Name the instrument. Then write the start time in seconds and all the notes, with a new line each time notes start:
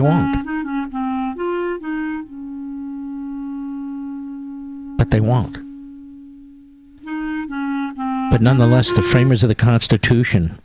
clarinet
0.00 C#4
0.44 D#4
0.63 C#4
0.91 C4
1.35 F4
1.79 D#4
2.23 C#4
7.03 D#4
7.47 C#4
7.95 C4
8.42 C#4
8.58 D#4
8.85 F4